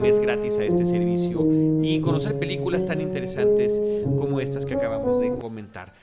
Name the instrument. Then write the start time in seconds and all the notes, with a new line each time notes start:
tuba
0.00 G#3
0.67 F3
1.34 D#3
2.05 C#3
2.71 F#3
3.36 G#3
4.04 C#3
4.71 C#4
5.03 B3